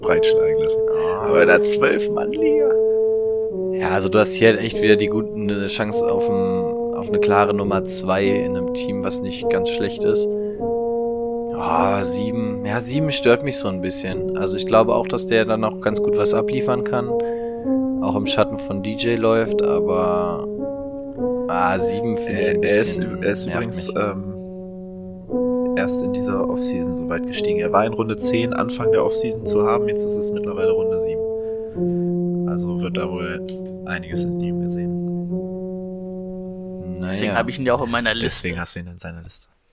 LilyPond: \new Staff \with { instrumentName = "tuba" } { \time 4/4 \tempo 4 = 51 a4 gis4 a4 fis4 | gis4 ais4 gis8 fis8 b4 | ais8 gis8 ais4 b4 cis'4 | fis4. gis4 ais8 c'8 cis'8~ |
cis'8 gis4 cis'8 b8 ais8 gis8 fis8~ | fis4. b4.~ b16 gis8. | b8 a8 gis4 a4 f4 | fis4 f4 fis2 | }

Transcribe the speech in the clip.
breitschlagen lassen. Aber in der 12-Mann-Liga? Ja, also du hast hier halt echt wieder die gute eine Chance auf, ein, auf eine klare Nummer zwei in einem Team, was nicht ganz schlecht ist. Ah, sieben. Ja, sieben stört mich so ein bisschen. Also ich glaube auch, dass der dann auch ganz gut was abliefern kann. Auch im Schatten von DJ läuft, aber ah, sieben finde ich ein er ist, bisschen. er ist nervt übrigens mich. ähm, erst in dieser Offseason so weit gestiegen. Er war in Runde 10 Anfang der Offseason zu haben, jetzt ist es mittlerweile Runde 7. Also wird da wohl einiges in ihm gesehen. Deswegen Naja, habe ich ihn ja auch in meiner Liste. Deswegen hast du ihn in seiner Liste.